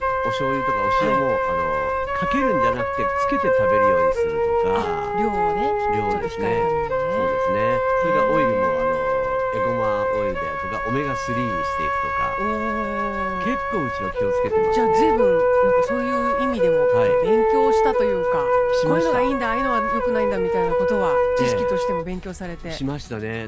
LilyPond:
\new Staff \with { instrumentName = "flute" } { \time 4/4 \tempo 4 = 87 c''2. cis''8 c''8 | cis''4 c''4 ais'4 gis'4~ | gis'4 ais'4 c''2~ | c''2. cis''4~ |
cis''1~ | cis''8 b'8 a'4 b'4 cis''4 | b'4 a'4 b'2 | cis''4 b'8 ais'8 b'2 | }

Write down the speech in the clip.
お醤油とかお塩も、あのかけるんじゃなくてつけて食べるようにするとか。あ量をね量ですね。ちょっと控えるためにもね。そうですね。それからオイルもあのエゴマオイルであるとかオメガ3にしていくとか。おー。結構うちは気をつけてますね。じゃあ随分なんかそういう意味でもはい。勉強したというか、こういうのがいいんだああいうのは良くないんだみたいなことは知識ええとしても勉強されて、しましたね。